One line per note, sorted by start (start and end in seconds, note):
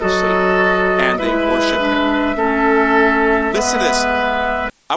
0.00 1.20 F#3
0.00 1.18 F#4
0.00 1.18 A4
0.00 1.17 D#5
1.17 2.35 G#3
1.17 1.76 E4
1.17 2.36 B4
1.17 4.70 E5
1.78 2.35 D4
2.35 3.52 A3
2.35 3.53 C#4
2.35 3.54 A4
3.52 4.70 G#3
3.52 4.70 B3
3.52 4.70 B4